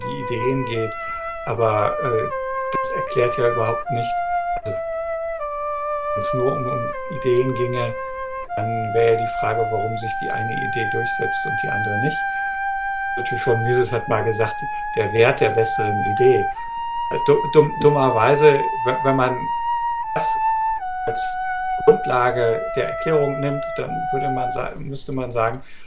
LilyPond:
\new Staff \with { instrumentName = "flute" } { \time 4/4 \tempo 4 = 78 b'4 e''4 d''4 c''4 | d''4 f''4 e''4 d''4~ | d''4 c''2 f''4~ | f''4 g''2.~ |
g''2 gis''2 | g''4. ais''4. a''4~ | a''4 ais''4 a''4 fis''4~ | fis''4 e''2 fis''4 | }